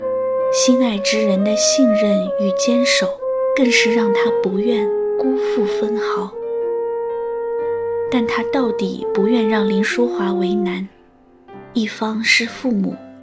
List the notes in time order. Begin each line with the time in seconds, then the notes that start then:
0.00 C5
0.94 C#5
1.38 D#5
2.26 C#5
3.18 C5
3.61 A#4
4.48 G#4
6.32 A#4
8.99 A4
9.90 F4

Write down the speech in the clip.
心爱之人的信任与坚守，更是让他不愿辜负分毫。但他到底不愿让林淑华为难。一方是父母，